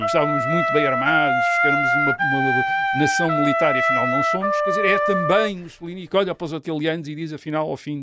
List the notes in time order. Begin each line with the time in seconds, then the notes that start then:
0.00 E5
1.05 F5
2.18 G5
3.28 E5
4.41 D5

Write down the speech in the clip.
que estávamos muito bem armados, que éramos uma, uma nação militar e afinal não somos. Quer dizer, é também Mussolini que olha para os italianos e diz, afinal, ao fim